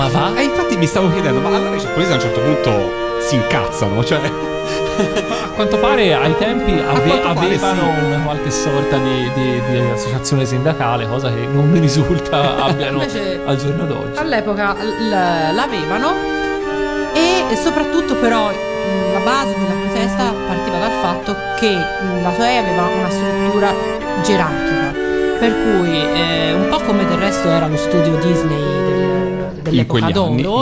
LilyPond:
<<
  \new Staff \with { instrumentName = "violin" } { \time 4/4 \tempo 4 = 65 d''4 dis''4 f''8 dis''8 d''4 | dis''2. f''4 | fis''4 gis''2 f''4~ | f''1 |
ais''4 g''4 a''4. ais''8~ | ais''2 a''4 g''4 | a''4 ais''4 a''8 g''8 fis''4~ | fis''4 e''4 d''8 cis''4. | }
  \new Staff \with { instrumentName = "violin" } { \time 4/4 ais'2 c''4 ais'4~ | ais'2 c''8 ais'8 gis'4 | ais'4 gis'4 c''4 cis''4~ | cis''1 |
ais'2 dis''4 d''4~ | d''2 dis''4 d''4~ | d''2. a'4 | d''4. cis''8 b'4 ais'4 | }
  \new Staff \with { instrumentName = "viola" } { \time 4/4 f'4 g'4 f'2 | g'2 gis'4 c'4 | cis'4 dis'4 gis'2~ | gis'1~ |
gis'4 g'2 fis'4 | g'1 | fis'4 g'4 d'8 e'8 fis'8 e'8 | d'8 cis'8 b8 cis'8 d'8 e'8 fis'4 | }
  \new Staff \with { instrumentName = "cello" } { \time 4/4 ais4 g4 a4 ais4 | dis2 gis8 ais8 c'4 | ais4 c'4 gis4 cis'4~ | cis'1 |
d'4 dis'4 d'8 c'8 d'4 | a4 g4 c'4 ais4~ | ais8 a8 g8 a8 b8 cis'8 d'8 cis'8 | b8 a8 gis8 ais8 b4 fis4 | }
>>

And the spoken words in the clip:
ma va? E infatti mi stavo chiedendo, ma allora i giapponesi a un certo punto si incazzano? Cioè, A quanto pare ai tempi pare- ave- quanto pare avevano sì. una qualche sorta di, di- di associazione sindacale, cosa che non mi risulta abbiano Invece- al giorno d'oggi. All'epoca l- l'avevano e soprattutto però la base della protesta partiva dal fatto che la Toei aveva una struttura gerarchica. Per cui, eh, un po' come del resto era lo studio Disney del- dell'epoca d'oro,